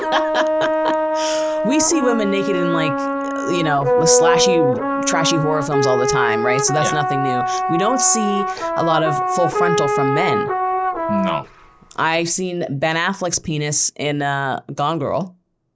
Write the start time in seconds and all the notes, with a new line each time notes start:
0.00 D#4
1.90 C#4
3.81 B3
4.77 C#4
5.71 G#4
6.67 F#4
8.60 E4
9.04 F#4
9.54 G#4
10.48 F#4
10.95 E4